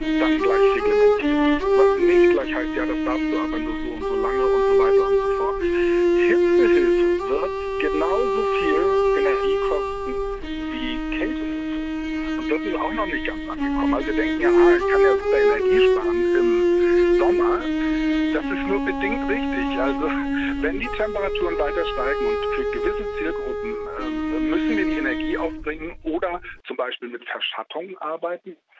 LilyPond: \new Staff \with { instrumentName = "viola" } { \time 4/4 \tempo 4 = 75 dis'8 g'8 gis'8 d'8 g'8 f'8 dis'4~ | dis'4 g'2 f'4~ | f'4 g'2.~ | g'4 dis'2.~ |
dis'4 cis'8 dis'8 f'8 g'8 gis'8 fis'8 | f'2 dis'4 cis'4~ | cis'2 gis'2~ | gis'2 dis'2 | }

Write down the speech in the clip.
dann gleich reglementiert ist. Was nicht gleich heißt, ja, das darfst du aber nur so und so lange und so weiter und so fort. Hitzehilfe wird genauso viel Energie kosten wie Kältehilfe. Und das ist auch noch nicht ganz angekommen. Also wir denken ja, ich kann ja super Energie sparen im Sommer. Das ist nur bedingt richtig. Also wenn die Temperaturen weiter steigen und für gewisse Zielgruppen äh, müssen wir die Energie aufbringen oder zum Beispiel mit Verschattung arbeiten.